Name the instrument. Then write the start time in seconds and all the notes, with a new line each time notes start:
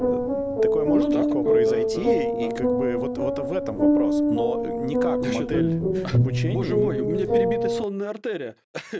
tuba
0.00 B3
0.27 C#4
0.56 A3
0.85 D4
1.44 A3
2.04 A#3
2.61 B3
3.16 C#4
3.78 D4
4.35 A#3
4.92 B3
5.51 E3
5.82 F#3
6.12 B2
6.69 G#3
7.28 A#3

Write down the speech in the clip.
Э, Такое может Ну да, легко такое, да, произойти, да, и да. как бы вот, вот в этом вопрос. Но никак Что модель обучения... Боже мой, у меня перебита сонная артерия.